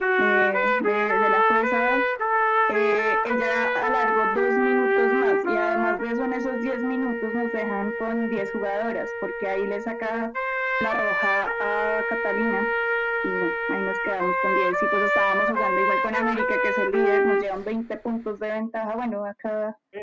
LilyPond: \new Staff \with { instrumentName = "trumpet" } { \time 4/4 \tempo 4 = 110 fis'4 b'8 gis'8 a'4 b'4 | a'4 gis'8 a'8 b'4 a'4 | g'2 f'4 ais'4~ | ais'1~ |
ais'2. c''4 | d''4 ais'2.~ | ais'2 c''4 d''4~ | d''8 c''4 b'16 a'16 b'4 g'4 | }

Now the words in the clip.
eh, de, de la jueza, eh, ella alargó dos minutos más y además de eso en esos 10 minutos nos dejan con 10 jugadoras porque ahí le saca la roja a Catalina y bueno, ahí nos quedamos con 10 y pues estábamos jugando igual con América que es el líder, nos llevan 20 puntos de ventaja, bueno, acá